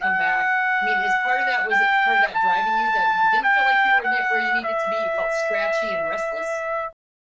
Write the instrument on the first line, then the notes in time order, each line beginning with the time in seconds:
trumpet
0.00 F#5
1.69 G5
2.33 A5
3.43 G5
4.03 F#5
4.63 E5